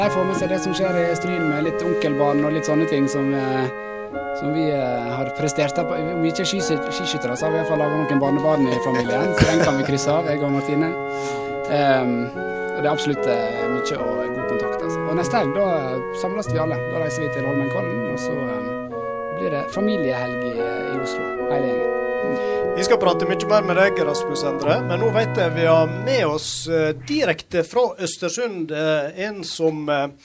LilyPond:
<<
  \new Staff \with { instrumentName = "trumpet" } { \time 4/4 \tempo 4 = 73 gis''4 f''4 dis''2~ | dis''4 f''2. | fis''4 gis''4 ais''4 fis''4 | f''2. fis''4 |
e''4 dis''4 cis''2 | dis''2. cis''4 | dis''4 fis''8 e''8 dis''2 | cis''2 b'2 | }
  \new Staff \with { instrumentName = "horn" } { \time 4/4 cis''2 c''2~ | c''4 cis''2.~ | cis''4 b'4 ais'4 c''4 | gis'2. a'4 |
gis'4 fis'8 b'4. ais'4 | b'2. cis''4 | b'4 fis'2 gis'4~ | gis'4 fis'8 e'8 dis'2 | }
  \new Staff \with { instrumentName = "trombone" } { \time 4/4 f'8 fis'8 gis'2.~ | gis'1 | cis'4 dis'8 f'8 fis'8 f'8 dis'4 | cis'1 |
b8 cis'8 dis'8 e'16 fis'16 gis'4 fis'4~ | fis'1~ | fis'4 cis'4 b2~ | b4 ais4 fis2 | }
  \new Staff \with { instrumentName = "tuba" } { \time 4/4 cis8 dis8 f8 fis8 gis2~ | gis4 cis'2 b4 | ais4 gis4 fis4 gis4 | cis2 cis'4 fis4 |
gis8 ais8 b8 gis8 e8 cis8 fis4 | b,2 b4 ais4 | b4 ais4 b8 ais8 gis8 fis8 | e4 fis4 b,2 | }
>>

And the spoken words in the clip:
De får med seg det som skjer i Stryn med litt onkelbarn og litt sånne ting som som vi har prestert. Om vi ikke er skiskyttere, så har vi iallfall laga noen barnebarn i familien, så den kan vi krysse av, jeg og Martine. Um, og Det er absolutt uh, mye og god kontakt. Altså. Og Neste helg da uh, samles vi alle. Da reiser vi til Holmenkollen, og så um, blir det familiehelg i, i Oslo, hele gjengen. Mm. Vi skal prate mye mer med deg, Rasmus Endre, men nå vet jeg vi har med oss direkte fra Østersund en som